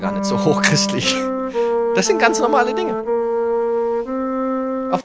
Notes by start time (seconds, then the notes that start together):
0.00 G3
1.01 C4
1.52 A#3
2.04 A3
3.05 A#3
4.04 C4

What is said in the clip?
gar nicht so hochchristlich. Das sind ganz normale Dinge. Auf